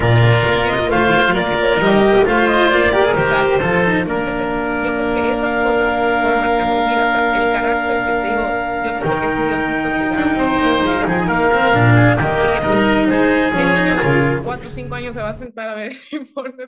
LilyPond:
<<
  \new Staff \with { instrumentName = "clarinet" } { \time 4/4 \tempo 4 = 133 d''4. dis''8 f''4 d''4 | dis''4 f''8 dis''8 d''4 c''4~ | c''4 ais'2. | f''1~ |
f''1 | g''1 | f''8 g''16 gis''16 f''2 dis''4~ | dis''4 c''4 cis''4 ais'4 | }
  \new Staff \with { instrumentName = "oboe" } { \time 4/4 ais'2 c''4 ais'4~ | ais'4 c''4. ais'4. | a'4 ais'2.~ | ais'1~ |
ais'1~ | ais'2. c''4~ | c''8 gis'8 ais'4. gis'8 g'4 | ais'4 gis'2. | }
  \new Staff \with { instrumentName = "cello" } { \time 4/4 f'1 | g'4 f'4. g'16 gis'16 g'4 | f'8 dis'8 d'2.~ | d'1~ |
d'1 | dis'1~ | dis'4. c'8 d'4 ais4 | dis'2 cis'8 dis'8 f'4 | }
  \new Staff \with { instrumentName = "double bass" } { \time 4/4 ais,4 ais4 a4 ais4 | g4 a4 ais4 dis4 | f4 ais2.~ | ais1~ |
ais1 | dis2 dis'8 d'8 c'8 ais8 | gis8 f8 ais4 ais,4 dis4 | g4 gis4 f4 cis4 | }
>>